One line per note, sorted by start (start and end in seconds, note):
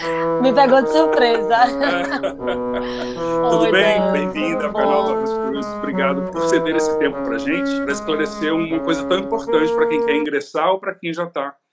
0.00 0.78 E3
0.79 1.54 D#3
1.54 2.33 C#3
2.38 3.14 B2
3.14 3.93 E3
3.95 4.34 F#3
4.34 4.73 G#3
4.73 5.52 A3
5.53 5.91 G#3
5.91 6.31 F#3
6.33 6.70 E3
6.70 7.09 D#3
7.10 7.48 C#3
7.48 7.88 C#4
7.88 8.67 G#3
8.68 9.46 C#3
9.46 10.25 A#3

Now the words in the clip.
Me pegou de surpresa. Tudo Oi, bem? Bem-vinda ao bom? canal Donas Cruzes. Obrigado por ceder esse tempo para gente, para esclarecer uma coisa tão importante para quem quer ingressar ou para quem já está